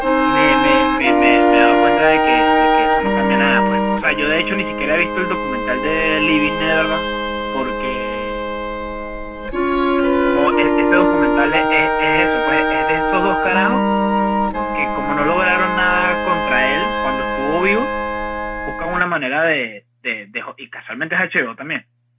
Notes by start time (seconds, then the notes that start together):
0.00 C4 D#4 C5 G#5
1.00 D4 F4 A#4 F5
1.99 D#4 G5
3.02 G3 A#5
4.00 G#3 C5 G#5
9.52 C#4 F4 C#5
10.02 B4
10.50 D4 A#4
11.48 D#4 G5
13.51 G3 A#5
14.53 G#3 C5 G#5